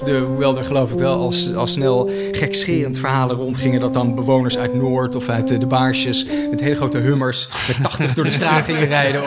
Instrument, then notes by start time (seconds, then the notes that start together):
tuba
0.00 C4
0.91 F3
1.78 G3
2.69 C3
3.59 C4
4.50 B3
5.36 C4
6.28 D4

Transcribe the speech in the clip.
De, hoewel er geloof ik wel als, als snel gekscherend verhalen rondgingen... dat dan bewoners uit Noord of uit de, de Baarsjes... met hele grote hummers met 80 door de straat gingen rijden...